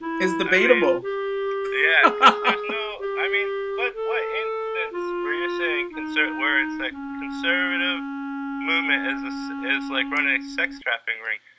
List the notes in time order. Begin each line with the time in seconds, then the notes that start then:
0.00 E4
0.51 F4
1.01 G4
1.96 G#4
2.99 G4
3.93 A4
4.91 F4
5.90 D#4
6.89 C#4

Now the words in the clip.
It's debatable. I mean, yeah, there's no. I mean, what what in where you're saying conser- where it's like conservative movement is a, is like running a sex trafficking ring